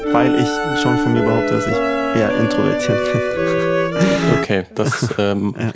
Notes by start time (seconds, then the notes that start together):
0.00 D4 A4
0.06 F#5
1.10 G#3 B4 E5
1.68 A#3 C#4 C#5
2.22 B3 D4
2.29 D5
2.78 F#4 B4
3.33 E3 G4 C#5
3.90 C#4 A#4 D5
4.18 G#4 E5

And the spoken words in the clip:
Weil ich schon von mir behaupte, dass ich eher introvertiert bin. Okay, das ähm, ja.